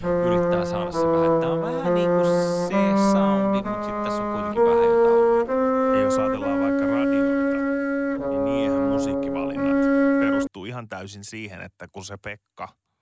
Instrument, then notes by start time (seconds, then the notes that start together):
bassoon
0.02 F3
0.91 E3
1.82 F3
2.70 G3
3.64 G#3
4.55 A#3
5.47 C4
6.39 C#4
8.19 C#3
9.54 C#4